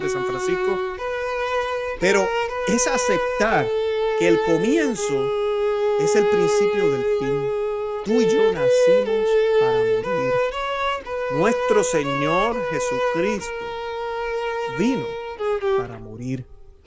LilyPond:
\new Staff \with { instrumentName = "violin" } { \time 4/4 \tempo 4 = 121 fis'2 b'2 | ais'4 b'2 a'4~ | a'2 gis'2~ | gis'1~ |
gis'16 a'4 b'4 a'4.~ a'16~ | a'16 b'4 cis''4 b'4.~ b'16~ | b'16 cis''4 b'4.~ b'16 ais'4~ | ais'2. gis'8 g'8 | }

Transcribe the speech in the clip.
de San Francisco. Pero es aceptar que el comienzo es el principio del fin. Tú y yo nacimos para morir. Nuestro Señor Jesucristo vino para morir.